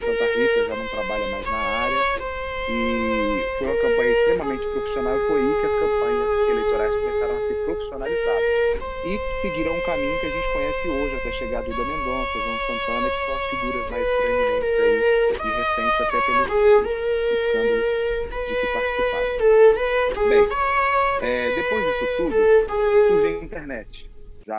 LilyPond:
\new Staff \with { instrumentName = "viola" } { \time 4/4 \tempo 4 = 82 ais'4 c''4 cis''4 c''4~ | c''4 ais'4 gis'2~ | gis'2. ais'4 | c''1 |
cis''2. b'4 | ais'4 dis''4 cis''8 gis'8 ais'4~ | ais'4 b'4. a'8 b'8 gis'8 | cis''4 b'4. a'8 gis'4 | }